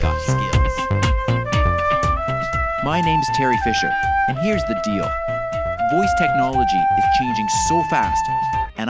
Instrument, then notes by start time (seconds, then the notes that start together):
flute
0.02 C5
1.45 D5
2.16 E5
2.91 A5
3.60 G5
4.34 E5
5.77 F5
6.53 G5
7.22 A5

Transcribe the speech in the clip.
got skills. My name's Teri Fisher, and here's the deal voice technology is changing so fast, and